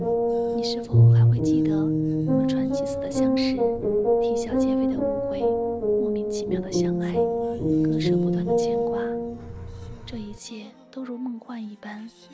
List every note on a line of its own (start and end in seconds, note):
0.00 0.89 A#3
0.92 1.36 A#2
1.38 2.26 D#3
2.26 2.69 C4
2.69 3.14 C#4
3.14 3.57 C4
3.57 3.79 A#3
3.82 4.04 G#3
4.04 4.48 A#3
4.51 4.96 C4
4.97 5.40 C#4
5.40 5.80 A#3
5.80 6.47 G#3
6.49 6.72 F#3
6.73 7.13 F3
7.13 7.58 A#3
7.60 8.03 D#3
8.03 8.46 F3
8.46 9.35 A#3